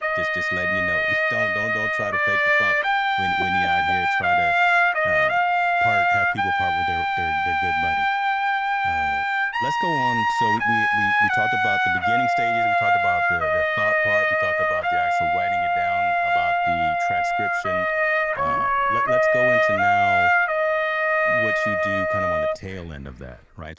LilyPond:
\new Staff \with { instrumentName = "trumpet" } { \time 4/4 \tempo 4 = 85 dis''2. d''4 | g''2 f''4 dis''8 f''8~ | f''4 g''2.~ | g''4. ais''4. gis''4 |
fis''4 f''2 dis''4~ | dis''4 f''2.~ | f''4 dis''4 cis''4 dis''4 | f''4 dis''2. | }